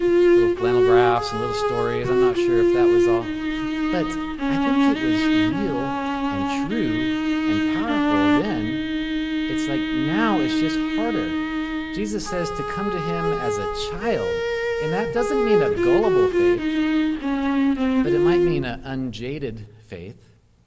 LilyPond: \new Staff \with { instrumentName = "viola" } { \time 4/4 \tempo 4 = 103 f'4 fis'4 gis'4. fis'8 | f'4. dis'2 cis'8~ | cis'8 dis'4 cis'2 dis'8~ | dis'4. d'4 dis'4.~ |
dis'1~ | dis'4 gis'2. | ais'2 gis'4 f'8 fis'8 | f'8 dis'4 cis'4 c'8 f'4 | }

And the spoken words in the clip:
little flannel graphs and little stories. I'm not sure if that was all. But I think it was real and true and powerful then. It's like now it's just harder. Jesus says to come to him as a child. And that doesn't mean a gullible faith, but it might mean an unjaded faith.